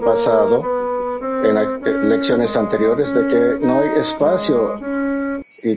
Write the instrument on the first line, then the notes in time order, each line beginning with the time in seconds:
bassoon
0.00 A#3
0.61 B3
1.19 C4
1.80 C#4
2.43 G#3
3.00 C#4
3.61 D#4
4.20 G#3
4.79 C#4